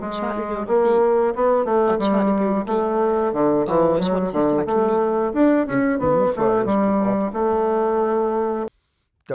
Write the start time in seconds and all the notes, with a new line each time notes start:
0.00 G#3
0.67 A#3
1.34 B3
1.64 A3
1.98 G3
2.66 A3
3.32 D3
3.67 E3
3.99 F#3
4.32 D3
4.65 A3
5.33 D4
5.66 C#4
5.98 B3
6.36 A3
6.65 G3
7.32 A3